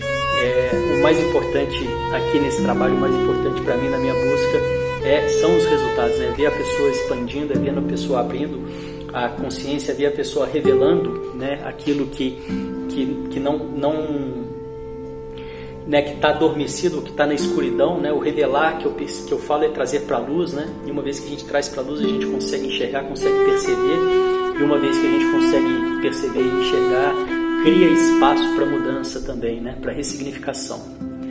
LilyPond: \new Staff \with { instrumentName = "violin" } { \time 4/4 \tempo 4 = 66 cis''8 b'4. ais'4 fis'4 | b'4. a'4. b'4 | a'1~ | a'1~ |
a'1~ | a'1~ | a'4. g'8 fis'4 e'4~ | e'4 fis'4 e'2 | }